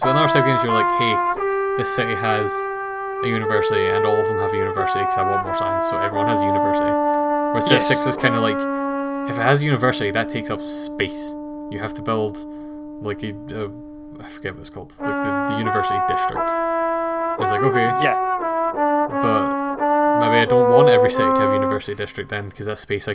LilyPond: \new Staff \with { instrumentName = "trombone" } { \time 4/4 \tempo 4 = 88 e'4 f'4 g'2~ | g'4 a'2 fis'4 | e'4 d'2. | cis'2 d'2~ |
d'1~ | d'2 cis'4 fis'4 | e'4. fis'16 g'16 fis'4 e'8 d'8 | cis'4 d'4 b4 c'4 | }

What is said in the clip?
But in other Civ games, you're like, hey, this city has a university and all of them have a university because I want more science, so everyone has a university. Whereas Civ Yes. 6 is kind of like, if it has a university, that takes up space. You have to build like a, a I forget what it's called, like the, the university district. And it's like, okay, Yeah, but maybe I don't want every city to have university district then because that's space I